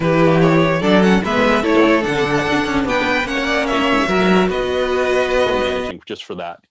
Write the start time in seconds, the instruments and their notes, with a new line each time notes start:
0.00 cello E3, viola E4, violin G4 B4
0.41 violin C#5
0.80 cello F#3, viola D4, violin A4 D5
1.02 viola C#4, violin F#5
1.24 cello G#3, viola B3, violin B4 E5
1.62 cello A3, viola E4, violin A4 C#5
2.01 cello D3, viola D4, violin F#5
2.47 cello D4
2.65 cello C#4
2.84 cello B3, violin B4 G5
3.23 cello A#3, viola C#4, violin C#5 F#5
3.46 violin D5
3.66 violin C#5 E5
4.06 cello F#3, viola F#4, violin A#4
4.48 cello B3, violin B4 D#5